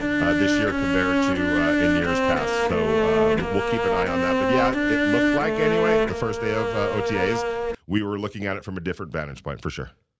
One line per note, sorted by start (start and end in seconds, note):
0.00 0.67 D4
0.70 1.36 C#4
1.36 2.03 D4
2.05 2.37 C4
2.37 2.70 A#3
2.70 3.37 A3
3.40 4.07 A#3
4.07 4.73 C4
4.73 5.41 D4
5.41 6.08 A3
6.08 7.75 A#3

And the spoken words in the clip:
uh, this year compared to uh, in years past. So um, we'll keep an eye on that. But yeah, it looked like anyway the first day of uh, OTAs, we were looking at it from a different vantage point for sure.